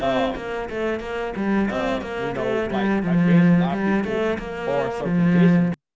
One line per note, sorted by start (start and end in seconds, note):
0.00 0.34 C4
0.35 0.69 A#3
0.69 1.00 A3
1.00 1.33 A#3
1.36 1.70 G3
1.70 2.01 C4
2.01 2.35 A#3
2.36 2.70 A3
2.70 3.02 G3
3.02 3.70 F3
3.70 4.04 G3
4.04 4.38 A3
4.38 5.04 A#3
5.04 5.72 F3